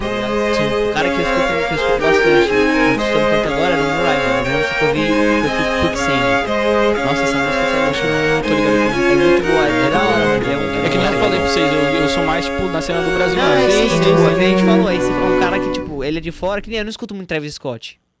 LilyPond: <<
  \new Staff \with { instrumentName = "violin" } { \time 4/4 \tempo 4 = 121 dis''2 f''2 | g''4 gis''4 dis''4 f''4~ | f''4 g''4 gis''2 | f''4 dis''4 f''2 |
fis''4 gis''2 fis''8 f''8 | fis''4 f''2.~ | f''2 fis''4 d''4 | cis''2 b'2 | }
  \new Staff \with { instrumentName = "violin" } { \time 4/4 c''2 cis''4. c''8 | ais'4 gis'8 ais'8 c''4 cis''4~ | cis''2 c''4 dis''4 | cis''4 c''4 cis''2~ |
cis''4 c''4 cis''8 c''8 ais'8 cis''8~ | cis''8 c''8 cis''2.~ | cis''2. b'4~ | b'4 ais'4 fis'2 | }
  \new Staff \with { instrumentName = "viola" } { \time 4/4 gis'2. ais'8 gis'8 | g'8 f'8 dis'4 gis'2~ | gis'4 ais'4 dis'4 gis'4~ | gis'1 |
ais'4 dis'4 f'4 fis'8 ais'8 | gis'1~ | gis'2 fis'2 | g'4 fis'8 e'8 d'2 | }
  \new Staff \with { instrumentName = "cello" } { \time 4/4 gis2 cis'8 c'8 ais4 | dis'8 cis'8 c'4 gis4 cis'4 | c'4 ais4 gis4 c'4 | cis'4 gis4 cis'4 c'4 |
ais4 gis4 cis'4 dis'4 | gis4 cis'2.~ | cis'2 ais4 b4 | e4 fis4 b,2 | }
>>